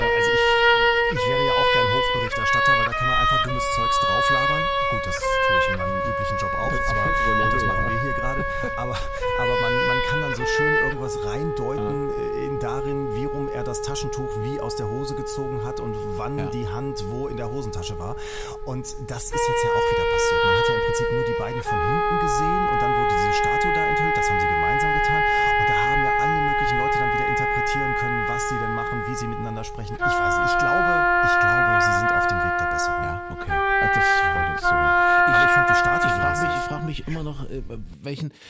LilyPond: \new Staff \with { instrumentName = "oboe" } { \time 4/4 \tempo 4 = 52 ais'4 b'4 cis''8 dis''8 cis''4~ | cis''8 c''8 cis''2. | b'4 a'8 gis'2~ gis'8~ | gis'1~ |
gis'8. ais'2 gis'4~ gis'16~ | gis'1~ | gis'2 f'2~ | f'4 g'4 f'2 | }